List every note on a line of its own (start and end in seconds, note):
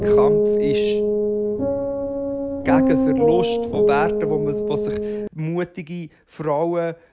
0.00 1.58 G#3
1.58 2.64 C#4
2.66 3.17 C4
3.17 3.70 A#3
3.72 5.27 G#3